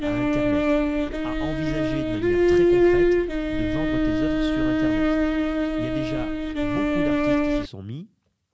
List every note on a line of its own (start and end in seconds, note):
0.00 1.09 D4
1.12 2.21 D#4
2.21 3.28 F4
3.28 6.55 D#4
6.55 7.64 D4